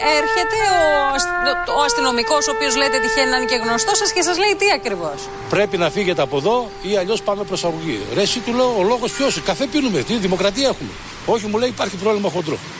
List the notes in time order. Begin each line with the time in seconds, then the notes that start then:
0.00 A4
0.58 G4
1.13 F4
1.67 A#4
2.21 A4
4.38 G4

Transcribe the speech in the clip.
έρχεται ο, ασ- ο αστυνομικός, ο οποίος λέτε τυχαίνει να είναι και γνωστός σας και σας λέει τι ακριβώς. Πρέπει να φύγετε από εδώ ή αλλιώς πάμε προσαγωγή. Ρε, εσύ του λέω, ο λόγος ποιος, καφέ πίνουμε, τι δημοκρατία έχουμε; Όχι, μου λέει υπάρχει πρόβλημα χοντρό.